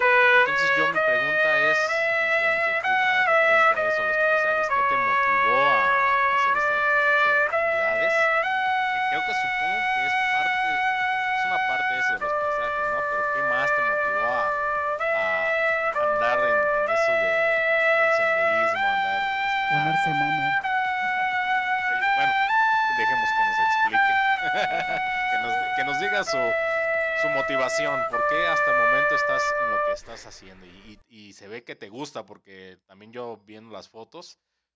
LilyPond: \new Staff \with { instrumentName = "trumpet" } { \time 4/4 \tempo 4 = 64 b'8 cis''8 dis''4 e''4 fis''8 e''8 | dis''4 cis''2 d''4 | e''4 fis''2.~ | fis''4 d''2. |
e''4 d''4 e''2 | g''2 fis''4. g''8 | a''4. g''8 fis''2 | e''2 d''2 | }